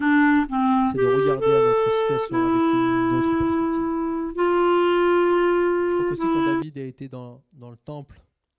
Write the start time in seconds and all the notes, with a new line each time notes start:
0.00 D4
0.49 C4
0.94 G4
1.38 A4
2.30 E4
4.35 F4
6.17 E4